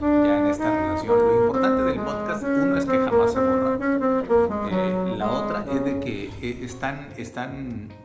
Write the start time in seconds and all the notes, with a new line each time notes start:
0.00 D4
0.58 D#4
1.07 A#3
1.51 C4
1.95 G#3
2.40 C#4
2.86 C4
3.09 A#3
3.33 C4
3.78 C#4
3.99 C4
4.28 A#3
4.48 G#3
4.69 F#3
5.19 G#3
5.64 C#3